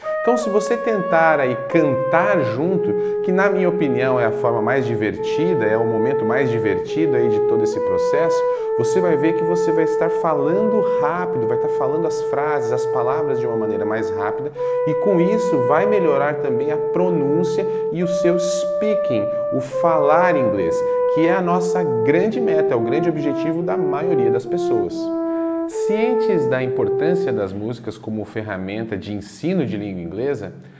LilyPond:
\new Staff \with { instrumentName = "horn" } { \time 4/4 \tempo 4 = 70 dis''8 cis''4. c''4 gis'4~ | gis'2 a'2 | gis'4 b'4 a'2 | b'4 a'2.~ |
a'4 b'2 a'4~ | a'4 d''2 c''4 | b'4 a'4 g'8 f'8 e'8 fis'8 | g'8 f'8 e'4 a'4 g'4 | }